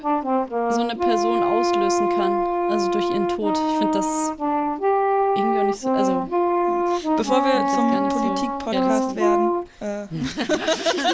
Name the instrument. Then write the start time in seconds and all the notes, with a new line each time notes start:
saxophone
0.00 D4
0.22 C4
0.47 A#3
0.96 F4
3.38 D#4
4.35 D4
4.78 G4
5.80 C4
6.27 F4
7.01 D#4
7.22 C#4
8.69 C4
9.16 F4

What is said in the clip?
so eine Person auslösen kann. Also durch ihren Tod. Ich finde das irgendwie auch nicht so, also bevor wir zum so Politik-Podcast realisieren. werden, also,